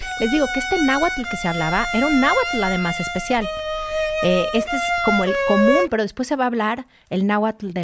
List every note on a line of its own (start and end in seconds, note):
0.01 1.23 F#5
1.23 3.40 F5
3.41 4.64 D#5
4.66 5.25 F5
5.25 5.87 C#5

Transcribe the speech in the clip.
les digo que este náhuatl que se hablaba era un náhuatl además especial. Eh, este es como el común, pero después se va a hablar el náhuatl de